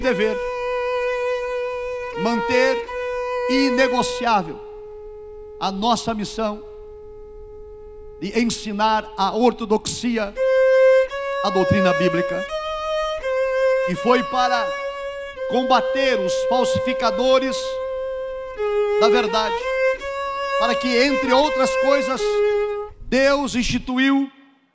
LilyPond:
\new Staff \with { instrumentName = "violin" } { \time 4/4 \tempo 4 = 84 b'2. ais'4 | b'2 gis'2~ | gis'1~ | gis'2~ gis'8 c''4 cis''8~ |
cis''4. dis''4 c''4 cis''8~ | cis''4. c''2~ c''8~ | c''2 gis'4 ais'8 c''8 | cis''4. c''16 ais'16 c''4 gis'4 | }